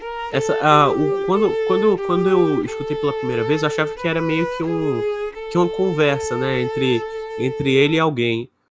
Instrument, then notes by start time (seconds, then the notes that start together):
violin
0.00 A#4
0.32 A4
0.68 G4
1.33 A4
1.97 G4
2.66 A4
3.96 B4
4.66 G#4
5.34 A4